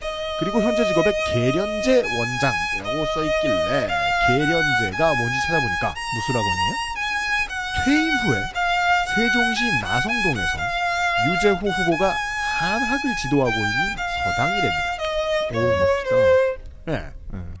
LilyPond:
\new Staff \with { instrumentName = "violin" } { \time 4/4 \tempo 4 = 116 dis''1 | gis''4. dis''2 f''8~ | f''8 fis''4 gis''2 ais''8~ | ais''4. gis''4 fis''4.~ |
fis''8 f''4 fis''4 gis''8 fis''8 gis''8 | fis''8 f''2 fis''8 gis''4~ | gis''2 g''4 f''4~ | f''4 dis''4 cis''4 c''4 | }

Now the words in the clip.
그리고 현재 직업에 계련제 원장이라고 써있길래 계련제가 뭔지 찾아보니까 무술학원이에요? 퇴임 후에 세종시 나성동에서 유재호 후보가 한학을 지도하고 있는 서당이랍니다. 오, 멋지다. 네. 예.